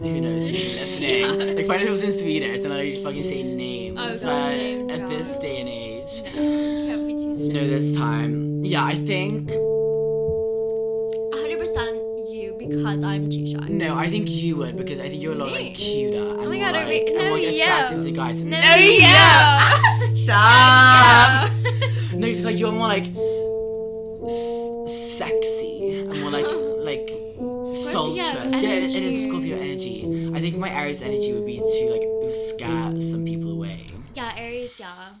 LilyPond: \new Staff \with { instrumentName = "tuba" } { \time 4/4 \tempo 4 = 57 e8 fis8 g2 fis4 | b4 cis'4 d'4 d4~ | d4 a2. | d4 e4 fis4 gis4 |
a4 e4 a,2~ | a,4 f4 a4 ais4 | a8 g8 a4 b4 c'4 | fis8 e8 fis8 gis8 a4 e4 | }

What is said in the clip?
who knows who's listening. Like, find if it was in Swedish, then I'd fucking say names. Oh, God, but name at this day and age, no, can't be too strict. no, this time, yeah, I think 100% you because I'm too shy. no, I think you would because I think you're a lot Me? like cuter and Oh my more god, like we? and more like, attractive to guys. No, yo! yo. Stop. No, it's like you're more like s- sexy and more like like Scorpio sultrous. Yeah, it- it is a Scorpio energy. I think my Aries energy would be to like scare some people away. Yeah, Aries, yeah.